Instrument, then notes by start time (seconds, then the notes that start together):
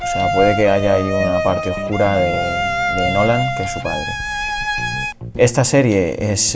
violin
0.00 F5
0.64 D#5
1.91 F5
3.84 G#5